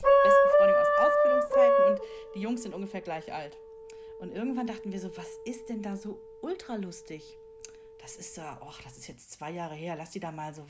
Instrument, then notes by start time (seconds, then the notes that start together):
horn
0.03 C#5
0.50 D5
1.50 C#5
1.99 A4